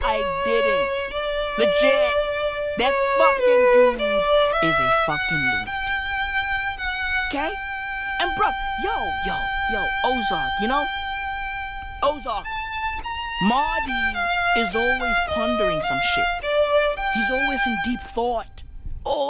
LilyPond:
\new Staff \with { instrumentName = "violin" } { \time 4/4 \tempo 4 = 106 cis''2 d''2~ | d''4 cis''4 b'4 d''4 | e''4 fis''4 g''2 | fis''4 g''2.~ |
g''1~ | g''2 a''4 ais''4 | a''8 g''8 f''4 g''8 f''8 dis''4 | f''4 d''4 g''2 | }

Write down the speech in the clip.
I didn't. Legit. That fucking dude is a fucking lunatic. Okay? And bruv, yo, yo, yo, Ozark, you know? Ozark. Marty is always pondering some shit. He's always in deep thought. Oh,